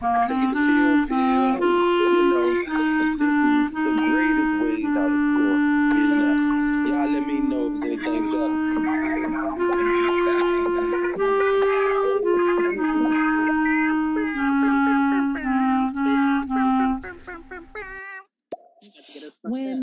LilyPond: \new Staff \with { instrumentName = "clarinet" } { \time 4/4 \tempo 4 = 113 ais8 c'8 d'4 c'4 f'4~ | f'4 dis'4 d'4 dis'4~ | dis'4 d'2.~ | d'2. dis'4~ |
dis'2 f'2~ | f'4 g'2 f'4 | dis'2. cis'4~ | cis'4 c'4 cis'4 c'4 | }